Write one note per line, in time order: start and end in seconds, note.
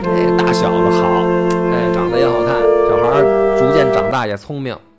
0.00 2.07 F3
0.00 2.07 A3
0.00 3.12 F4
0.00 2.09 C5
2.07 4.11 A#3
2.07 2.59 A#3
2.07 3.11 D5
2.59 3.11 A3
3.11 4.11 G3
3.11 4.11 G4
3.11 4.11 E5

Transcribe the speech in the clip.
这大小子好，哎，长得也好看，小孩儿逐渐长大也聪明，